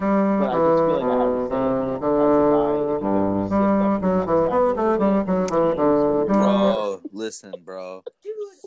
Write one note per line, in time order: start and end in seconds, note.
0.00 0.49 G3
0.50 0.98 E3
0.98 1.48 B2
1.48 1.98 C3
2.00 3.00 D3
3.00 3.49 G2
3.49 3.99 G3
4.01 4.25 F#3
4.25 4.49 E3
4.49 4.74 B3
4.76 4.98 A3
4.98 5.23 G3
5.26 5.49 F#3
5.49 5.74 E3
5.75 6.25 D3
6.27 6.75 G3